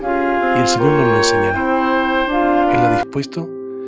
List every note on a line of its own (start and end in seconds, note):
0.00 0.38 C#4
0.00 1.52 F4
0.00 0.77 G#4
0.00 0.78 F5
0.40 0.78 C4
0.77 1.53 A#3
0.77 1.53 C#5
0.77 2.30 G5
1.52 2.25 C4
1.52 2.28 E4
1.52 2.66 C5
2.25 3.01 D4
2.25 3.03 F4
2.25 3.03 F5
2.66 3.03 B4